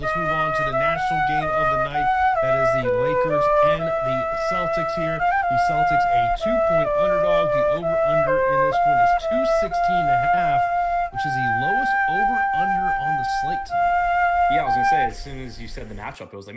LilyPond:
\new Staff \with { instrumentName = "flute" } { \time 4/4 \tempo 4 = 127 dis''4. e''8 fis''4 dis''4 | fis''4 e''4 b'4 d''4 | e''2. f''16 g''16 f''8~ | f''4. e''4 d''4.~ |
d''8 e''4 c''4 f''4 e''8~ | e''8 f''2. g''8~ | g''1~ | g''4 f''2 g''4 | }